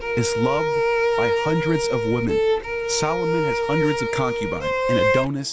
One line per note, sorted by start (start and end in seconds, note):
0.00 2.27 A#4
2.27 2.60 A4
2.63 4.60 A#4
4.60 5.26 C5